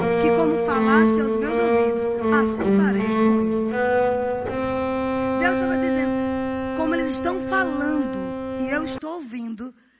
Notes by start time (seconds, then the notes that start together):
0.00 A#3
0.73 A3
1.48 A#3
2.22 A3
2.62 G3
2.98 A3
3.72 B3
4.47 C4